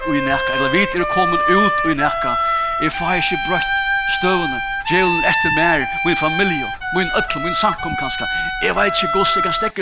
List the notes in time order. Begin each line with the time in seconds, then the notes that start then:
0.00 C5
0.97 D5
1.97 E5
2.93 G5
4.84 A5
5.79 G5
6.80 F#5
7.27 E5
7.77 F#5
8.74 E5